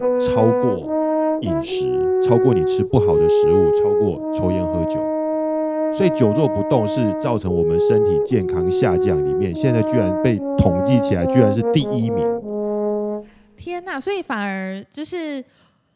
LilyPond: \new Staff \with { instrumentName = "horn" } { \time 4/4 \tempo 4 = 145 b2 dis'4. e'8 | fis'2. gis'4~ | gis'2 dis'2~ | dis'1~ |
dis'2 gis'2 | fis'2. dis'4~ | dis'4 cis'2 c'4 | ais8 gis8 ais4 gis2 | }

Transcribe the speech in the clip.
超过饮食，超过你吃不好的食物，超过抽烟喝酒。所以久坐不动是造成我们身体健康下降里面，现在居然被统计起来，居然是第一名。天呐，所以反而就是